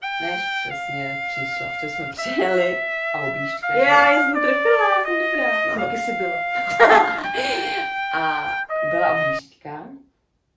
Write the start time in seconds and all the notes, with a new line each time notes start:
0.02 G5
0.70 F5
2.17 E5
3.61 F5
4.34 D5
5.04 D#5
5.78 F5
7.23 G5
8.68 D#5